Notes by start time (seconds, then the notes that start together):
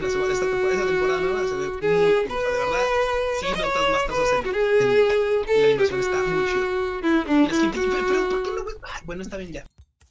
0.00 F#4
1.81 G#4
2.29 B4
3.42 C#5
3.55 D#5
3.63 C#5
4.10 B4
4.44 F#4
4.53 G#4
5.47 A4
5.78 G4
5.90 F#4
7.02 E4
7.27 D4
7.50 E4
7.75 F#4